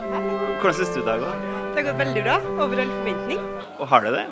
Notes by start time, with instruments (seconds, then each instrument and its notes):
0.00 double bass G3, horn G4, oboe C5, flute E5
0.60 double bass F3, horn A4, flute D5
1.22 double bass G3, horn G4, oboe B4
1.82 double bass C3, oboe C5, flute E5
2.42 double bass G3, oboe B4, flute D5